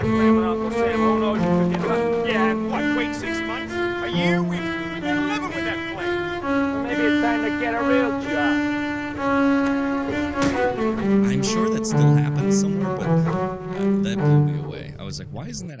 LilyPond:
\new Staff \with { instrumentName = "double bass" } { \time 4/4 \tempo 4 = 131 a4. ais8 a4 f4 | ais4 a4 d'4 e'4 | f'4 f4 e'4 d'4 | e'4 f'4 cis'4 d'4~ |
d'4 cis'4 d'2 | cis'2 d'8 cis'8 b8 a8 | g4 a4 d4 g4 | fis8 e8 fis4 g4 d4 | }